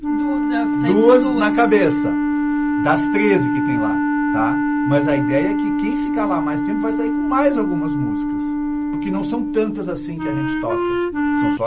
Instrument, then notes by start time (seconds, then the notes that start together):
clarinet
0.00 D4
10.16 D#4
10.66 F4
11.12 D4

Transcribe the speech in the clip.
Du, saí com duas, na cabeça. Das 13 que tem lá, tá? Mas a ideia é que quem ficar lá mais tempo vai sair com mais algumas músicas. Porque não são tantas assim que a gente toca. São só